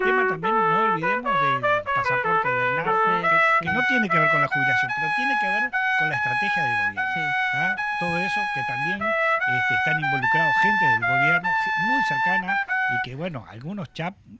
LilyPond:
\new Staff \with { instrumentName = "trumpet" } { \time 4/4 \tempo 4 = 147 fis'4 a'4. b'8 cis''4 | d''8 cis''8 b'8 a'8 b'4 a'4 | e''4 fis''4 e''4 fis''4 | gis''2 fis''4 gis''4~ |
gis''4 fis''2 gis''4~ | gis''2 e''4 fis''4~ | fis''8 g''8 a''2 f''4 | a''2~ a''8 g''8 fis''4 | }